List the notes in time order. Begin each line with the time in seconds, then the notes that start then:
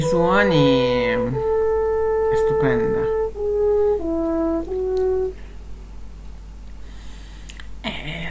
0.00 B4
1.32 A4
3.35 G#4
3.98 E4
4.66 F#4